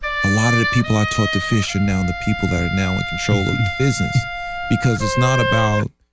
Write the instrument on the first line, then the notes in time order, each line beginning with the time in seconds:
oboe
0.02 D5
0.83 D#5
1.67 F5
5.00 C5